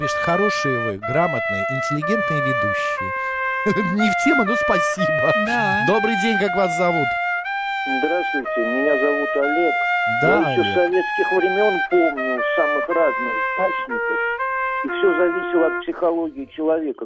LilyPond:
\new Staff \with { instrumentName = "trumpet" } { \time 4/4 \tempo 4 = 121 d''2 e''2 | d''2 c''2 | f''4 d''4 dis''4 gis''4 | g''4 f''2 g''4~ |
g''4 dis''2 f''4~ | f''4 g''4 gis''4 g''4 | f''8 dis''8 d''4 c''2 | ais'4 c''4 f'2 | }